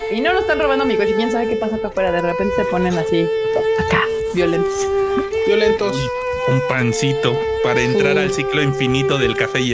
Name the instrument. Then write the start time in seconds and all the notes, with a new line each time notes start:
violin
0.00 A4
1.96 B4
2.90 A4
4.37 G4
5.31 A4
5.80 B4
6.78 A4
8.24 G4